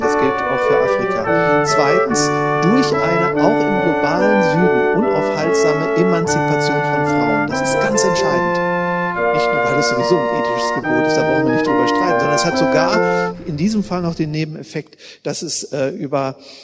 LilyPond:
<<
  \new Staff \with { instrumentName = "trumpet" } { \time 4/4 \tempo 4 = 144 d''2. fis''4 | e''4 d''2 e''4 | fis''2 g''4 fis''4 | e''2. fis''4~ |
fis''4 f''4 g''4 a''4~ | a''2 f''2 | ais''2 g''4. gis''8 | ais''4 g''2 f''4 | }
  \new Staff \with { instrumentName = "horn" } { \time 4/4 a'4 b'4. cis''8 d''4 | cis''4 a'2.~ | a'2 b'4 fis'4 | b'4 a'2.~ |
a'2 c''2~ | c''2 d''2~ | d''2 ais'2~ | ais'4 d''4 c''2 | }
  \new Staff \with { instrumentName = "trombone" } { \time 4/4 fis'2 g'4 a'4~ | a'8 g'8 fis'2 e'4 | d'1~ | d'4 cis'2 d'4~ |
d'2 e'4 f'4~ | f'1~ | f'2 dis'2 | f'2 e'4 a'4 | }
  \new Staff \with { instrumentName = "tuba" } { \time 4/4 d'8 cis'8 b8 a8 g8 fis8 e8 d8 | a4 d2 cis'4 | d'4 cis'4 b4 a4 | g4 a2 d4~ |
d4 d'4 c'8 ais8 a8 g8 | f2 ais2~ | ais2 dis4 dis'4 | d'4 ais4 c'4 f4 | }
>>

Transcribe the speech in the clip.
Das gilt auch für Afrika. Zweitens durch eine auch im globalen Süden unaufhaltsame Emanzipation von Frauen. Das ist ganz entscheidend. Nicht nur, weil es sowieso ein ethisches Gebot ist, da brauchen wir nicht drüber streiten, sondern es hat sogar in diesem Fall noch den Nebeneffekt, dass es äh, über